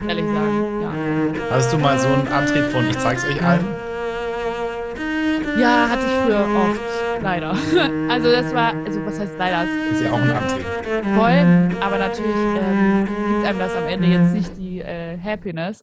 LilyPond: \new Staff \with { instrumentName = "cello" } { \time 4/4 \tempo 4 = 133 gis2 dis4 ais4 | c'4 d'4 dis'8 c'8 f'8 f8 | ais2. dis'4 | d'4 c'4 gis4 ais4 |
dis1~ | dis4 dis'4. d'8 c'8 ais8 | a8 g8 f4 ais4 gis4 | g4 gis4 ais4 f4 | }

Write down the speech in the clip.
ich ehrlich sagen. Ja. Hattest du mal so einen Antrieb von, ich zeig's euch allen? Ja, hatte ich früher oft, leider. Also das war, also was heißt leider? Ist ja auch ein Antrieb. Voll, aber natürlich ähm, gibt einem das am Ende jetzt nicht die äh, Happiness.